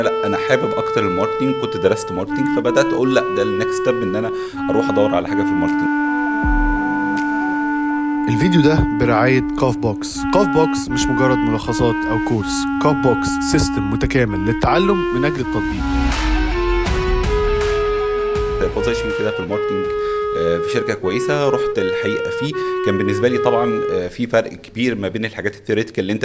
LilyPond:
\new Staff \with { instrumentName = "clarinet" } { \time 4/4 \tempo 4 = 80 a'2. d'8 e'8 | fis'2 cis'4 d'4~ | d'1~ | d'4. cis'4 d'4 dis'8~ |
dis'8 cis'2~ cis'8 dis'8 f'8~ | f'8 dis'8 cis'8 dis'8 f'8 fis'8 gis'4~ | gis'4 ais'4 gis'2 | fis'8 gis'8 ais'4 fis'4 gis'4 | }